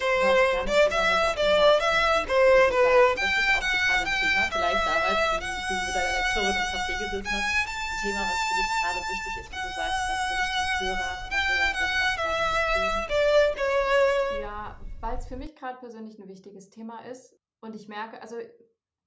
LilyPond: \new Staff \with { instrumentName = "violin" } { \time 4/4 \tempo 4 = 133 c''4. d''8 e''4 d''4 | e''4 c''4 b'4 g''4 | fis''4 g''4 e''2 | fis''1 |
gis''4 a''2.~ | a''4 fis''2.~ | fis''4 g''4 fis''4 e''4~ | e''4 d''4 cis''2 | }